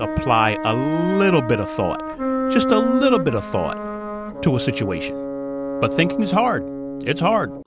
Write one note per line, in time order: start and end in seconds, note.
0.00 2.17 D#4
2.17 3.25 C4
3.25 4.32 G#3
4.32 7.59 C#3